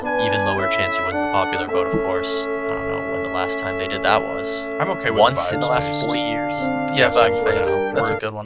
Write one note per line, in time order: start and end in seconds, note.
0.00 0.55 B3
0.00 0.56 D4
0.00 0.55 B4
0.00 0.58 G#5
0.55 1.11 C#4
0.55 1.10 E4
0.55 7.09 A4
0.55 1.11 E5
1.11 1.65 D4
1.11 1.66 D4
1.11 1.66 F#5
1.65 5.47 A3
1.65 5.49 C#4
1.65 5.49 E5
5.49 6.03 D3
5.49 8.19 D4
5.49 7.66 F5
6.03 6.57 D4
6.59 7.11 C4
7.11 7.38 A#3
7.11 7.92 A#4
7.39 7.63 A3
7.63 7.90 G3
7.63 7.93 G5
7.92 8.19 A#3
7.92 8.19 A4
7.92 8.19 F5